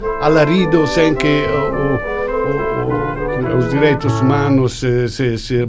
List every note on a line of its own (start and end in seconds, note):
0.00 0.57 A3
0.00 0.58 E4
0.00 0.86 A4
0.00 0.57 C5
0.57 1.17 B3
0.57 1.14 D4
0.57 1.14 D5
0.86 1.43 G4
1.14 1.99 C4
1.14 1.43 C4
1.14 1.72 E5
1.43 1.72 A3
1.43 1.74 C5
1.72 2.03 F#3
1.72 2.01 A4
1.72 2.27 D5
2.01 2.30 G#3
2.01 2.26 B3
2.01 2.58 B4
2.26 2.84 A3
2.26 2.55 C4
2.26 2.85 C5
2.58 2.86 E4
2.58 3.17 A4
2.84 3.41 D3
2.84 3.17 F4
2.84 3.15 B4
3.15 3.41 B3
3.15 3.30 G#4
3.15 3.27 C5
3.27 3.44 F#4
3.27 3.42 D5
3.41 3.99 E3
3.41 3.70 E4
3.41 4.01 G#4
3.41 3.98 B4
3.73 4.02 D4
3.98 4.60 A2
3.98 4.59 C#4
3.98 4.58 E4
3.98 4.56 A4